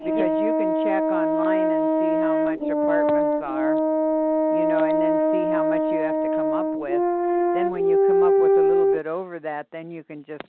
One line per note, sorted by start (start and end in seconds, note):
0.00 2.57 D#4
2.59 3.45 D4
3.45 6.87 D#4
6.87 7.73 F4
7.73 9.00 G4